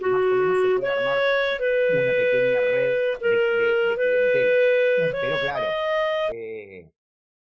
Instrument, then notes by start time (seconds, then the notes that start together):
clarinet
0.00 F#4
0.81 C#5
1.59 B4
3.20 A#4
3.97 B4
5.13 C#5
5.53 D#5